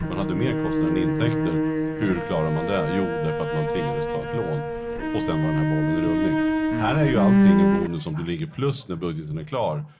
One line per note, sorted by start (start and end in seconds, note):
0.01 2.13 D#3
2.13 4.99 A#3
4.99 7.14 D#4
7.14 7.85 G3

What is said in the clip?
Man hade mer kostnader än intäkter. Hur klarar man det? Jo, därför att man tvingades ta ett lån. Och sen var den här bollen i rullning. Här är ju allting en bonus om du ligger plus när budgeten är klar.